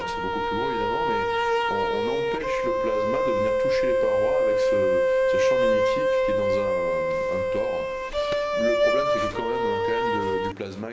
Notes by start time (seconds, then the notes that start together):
0.00 A#4
2.42 C5
8.12 D5
9.33 A#4